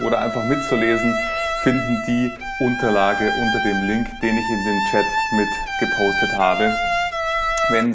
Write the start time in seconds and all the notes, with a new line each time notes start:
0.00 E5
2.40 G5
4.21 A5
5.66 G5
6.40 F5
7.11 E5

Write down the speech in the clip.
oder einfach mitzulesen, finden die Unterlage unter dem Link, den ich in den Chat mit gepostet habe. Wenn